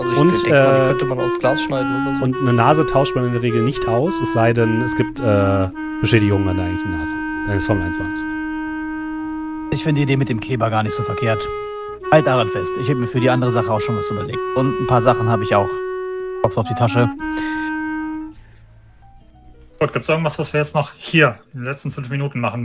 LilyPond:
\new Staff \with { instrumentName = "clarinet" } { \time 4/4 \tempo 4 = 105 f'4 fis'4 f'8 dis'8 cis'4 | fis'2 gis'8 fis'8 e'4 | dis'4 cis'4 dis'2~ | dis'1~ |
dis'2. gis'4~ | gis'4 fis'2 e'8 fis'8 | gis'4 fis'2.~ | fis'4 b8 cis'8 dis'2 | }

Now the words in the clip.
Also ich Und, denke mal, äh, die könnte man aus Glas schneiden oder so. Und eine Nase tauscht man in der Regel nicht aus, es sei denn, es gibt äh, Beschädigungen an der eigentlichen Nase deines Formel 1-Wagens. Ich finde die Idee mit dem Kleber gar nicht so verkehrt. Halt daran fest. Ich habe mir für die andere Sache auch schon was überlegt. Und ein paar Sachen habe ich auch. Kopf auf die Tasche. Gut, gibt es irgendwas, was wir jetzt noch hier in den letzten fünf Minuten machen